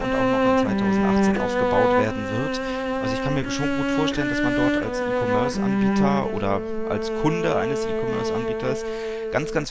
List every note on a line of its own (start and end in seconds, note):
0.00 0.66 C4
0.66 1.35 G3
1.36 2.05 B3
2.05 3.43 C4
3.44 4.13 C#4
4.15 4.83 D4
4.83 5.52 B3
5.53 6.22 G3
6.22 9.65 A3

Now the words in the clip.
und auch noch in 2018 aufgebaut werden wird. Also ich kann mir schon gut vorstellen, dass man dort als E-Commerce-Anbieter oder als Kunde eines E-Commerce-Anbieters ganz, ganz